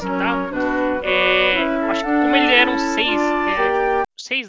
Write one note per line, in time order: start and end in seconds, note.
0.00 0.50 F#3
0.00 0.49 C#4
0.00 0.51 A#4
0.00 0.51 C#5
0.49 1.01 B2
0.49 0.99 D4
0.49 1.02 F#4
0.49 1.02 B4
1.02 1.51 B3
1.02 1.51 F#4
1.02 1.78 B4
1.02 1.53 D5
1.51 2.02 C#4
1.51 2.02 E4
1.51 2.03 E5
1.81 3.03 A4
2.03 2.54 D4
2.03 2.52 D4
2.03 2.54 F#5
2.52 3.06 C#4
2.52 3.03 E4
2.52 3.57 A5
3.03 3.56 D4
3.03 3.54 F4
3.03 4.04 D5
3.56 4.05 A#3
3.56 4.05 G4
3.56 4.05 G5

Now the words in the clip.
citar, é, acho que como eles eram seis, é, seis